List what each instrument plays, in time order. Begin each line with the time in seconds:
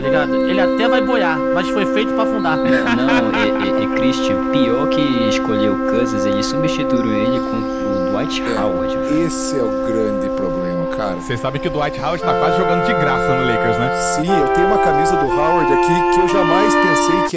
0.00 bassoon C4, clarinet E4, oboe C5, flute C5
2.06 flute G5
12.19 bassoon F3, clarinet A4, flute F5
14.24 bassoon E4, clarinet G4, flute G5
15.26 bassoon F4, clarinet F4, flute A5
16.27 bassoon D4, oboe D5, flute A#5